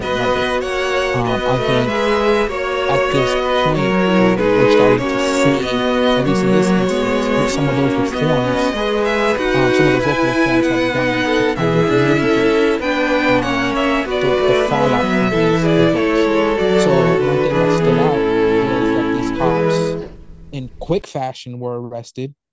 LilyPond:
<<
  \new Staff \with { instrumentName = "violin" } { \time 4/4 \tempo 4 = 96 dis''4 fis''4 dis''4 e''4 | cis''4 dis''4 cis''4 b'4 | cis''4 dis''4 cis''2~ | cis''4 dis''4. e''8 fis''4 |
gis''4 fis''4. e''4.~ | e''8 g''4 fis''8 e''8 d''4 e''8~ | e''4 d''8 cis''4 d''8 cis''8 b'8~ | b'8 a'2~ a'8 b'4 | }
  \new Staff \with { instrumentName = "violin" } { \time 4/4 b'4 cis''4 b'2 | cis''4. b'8 ais'4 gis'4 | fis'1~ | fis'2 b'2~ |
b'2 a'8 gis'4 a'8~ | a'8 b'4 cis''4 b'4.~ | b'8 a'8 gis'8 a'2~ a'8 | gis'4 e'2. | }
  \new Staff \with { instrumentName = "viola" } { \time 4/4 fis'2. gis'4 | fis'2~ fis'8 e'8 dis'4 | cis'4 b4 ais4 b4 | cis'4 b8 cis'8 gis'4 fis'4 |
e'4. dis'4 e'4.~ | e'8 d'4 cis'4 fis'4 b8~ | b8 e'2 fis'4. | d'8 b8 cis'2 gis4 | }
  \new Staff \with { instrumentName = "cello" } { \time 4/4 b4 ais4 b8 a8 gis4 | ais4 b4 fis4 gis4 | ais4 b4 fis4 gis4 | ais4 b4 gis4 dis'4 |
e'4 b4. e8 d'8 cis'8~ | cis'8 b4 ais4 b8 a8 gis8 | fis8 e4 a8 gis8 fis8 e8 d8 | e4 a,2 e4 | }
>>